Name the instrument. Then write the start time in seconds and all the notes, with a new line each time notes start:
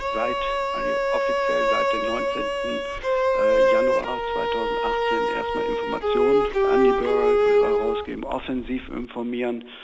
violin
0.00 C#5
3.02 C5
4.03 A#4
6.00 G#4
6.53 G4
7.05 G#4